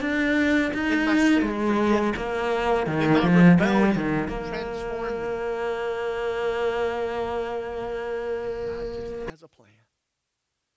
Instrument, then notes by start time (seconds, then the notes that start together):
cello
0.00 D4
0.73 D#4
1.42 G#3
2.16 A#3
2.86 D#3
3.22 F3
3.60 G3
3.94 D#3
4.28 A#3